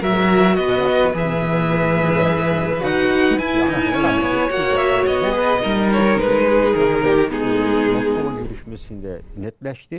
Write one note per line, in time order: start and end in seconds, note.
0.00 0.57 F#3
0.00 1.12 F#4
0.00 0.56 A#4
0.00 0.55 E5
0.55 1.13 B3
0.55 3.92 B4
0.55 1.11 D#5
1.13 2.82 E3
1.13 2.79 G#4
1.13 2.82 E5
2.79 3.39 D#4
2.79 3.35 F#4
2.79 3.38 F#5
3.38 4.50 E4
3.38 3.67 E4
3.38 4.50 G#5
3.67 3.93 D#4
3.92 4.21 C#4
3.92 5.32 C#5
4.21 4.49 B3
4.50 5.06 A#3
4.50 5.32 F#4
4.50 4.76 F#5
4.76 5.04 E5
5.06 5.63 B3
5.06 5.90 D#5
5.32 5.60 G#4
5.32 5.61 B4
5.60 6.18 G3
5.60 7.28 D#4
5.60 6.46 A#4
5.92 6.19 C#5
6.18 6.74 G#3
6.18 6.74 B4
6.49 7.03 G#4
6.74 7.31 D#3
6.74 7.30 A#4
7.03 7.30 G4
7.28 8.43 G#3
7.28 8.41 B3
7.28 8.42 D#4
7.28 8.43 G#4